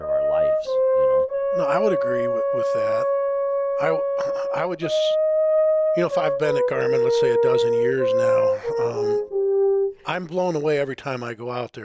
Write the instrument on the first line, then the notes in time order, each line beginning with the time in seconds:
horn
0.00 D#5
0.65 C5
1.29 C#5
4.82 D#5
6.08 C#5
6.41 B4
6.72 A#4
7.97 C5
8.63 A#4
8.93 G#4
9.30 G4